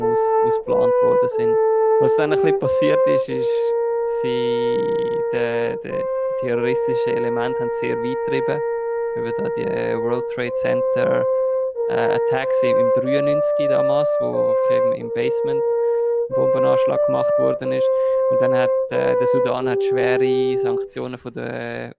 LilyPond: \new Staff \with { instrumentName = "horn" } { \time 4/4 \tempo 4 = 92 a'4 b'4 a'4. g'8 | c''4 ais'2.~ | ais'4 c''4 ais'2~ | ais'1 |
c''2 ais'4 c''4 | d''2 c''4 ais'4~ | ais'4 c''4 d''4 c''4~ | c''4 b'4 g'2 | }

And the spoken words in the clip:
aus, aus geplant worden sind. Was dann ein bisschen passiert ist, ist, sie, de, de, die terroristischen Elemente haben sehr weit getrieben. Über die World Trade Center äh, Attacks im, im 93 damals, wo eben im Basement ein Bombenanschlag gemacht worden ist. Und dann hat äh, der Sudan hat schwere Sanktionen von der